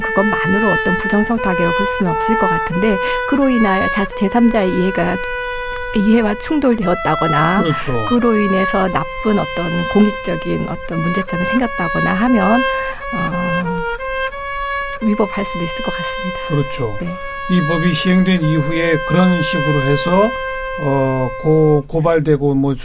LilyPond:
\new Staff \with { instrumentName = "oboe" } { \time 4/4 \tempo 4 = 88 a'2 b'4 a'4 | b'4 cis''4 b'2~ | b'2 e''4. dis''8 | cis''4 c''2. |
cis''8 c''8 cis''4 c''4 cis''8 c''8 | ais'8 c''8 cis''4 c''2~ | c''4 cis''2 c''4~ | c''1 | }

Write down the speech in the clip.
그것만으로 어떤 부정성탁이라고 볼 수는 없을 것 같은데 그로 인하여 제3자의 이해가 이해와 충돌되었다거나 그렇죠. 그로 인해서 나쁜 어떤 공익적인 어떤 문제점이 생겼다거나 하면 어, 위법할 수도 있을 것 같습니다. 그렇죠. 네. 이 법이 시행된 이후에 그런 식으로 해서 어, 고, 고발되고 뭐